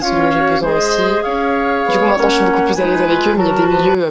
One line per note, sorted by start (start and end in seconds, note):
0.00 0.61 C#4
0.00 0.32 F4
0.00 0.62 C#5
0.00 0.62 F5
0.34 0.62 F#4
0.61 1.23 G#3
0.61 2.15 G#4
0.61 1.23 C5
0.61 1.23 D#5
1.23 1.85 C#4
1.23 2.76 C#5
1.23 2.14 F5
1.85 2.16 B3
2.15 2.77 A#3
2.15 2.76 C#4
2.15 2.73 F#5
2.73 3.35 G#3
2.73 3.07 D#4
2.73 3.37 B4
2.73 3.35 G#5
3.07 3.37 F4
3.35 3.66 F#3
3.35 3.95 F#4
3.35 3.68 A#4
3.35 3.95 A5
3.68 3.95 F3
3.68 3.95 B4